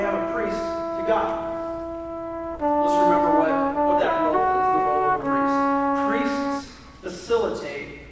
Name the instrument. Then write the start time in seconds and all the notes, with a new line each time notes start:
trombone
0.00 E4
2.59 D4
3.46 C#4
3.74 D4
4.04 E4
4.32 F#4
5.19 C#4